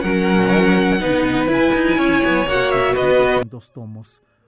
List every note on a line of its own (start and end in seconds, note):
0.00 1.00 F#3
0.00 0.99 C#4
0.00 1.00 A#4
0.00 1.46 F#5
0.99 1.47 B3
0.99 1.47 D#4
0.99 1.97 B4
1.47 2.45 E4
1.47 1.72 E4
1.47 2.48 G#5
1.73 1.97 D#4
1.97 2.22 C#4
1.97 2.93 C#5
2.24 2.46 B3
2.46 2.94 A#3
2.46 3.43 F#4
2.46 2.70 F#5
2.70 2.95 E5
2.93 3.43 B3
2.93 3.41 B4
2.93 3.43 D#5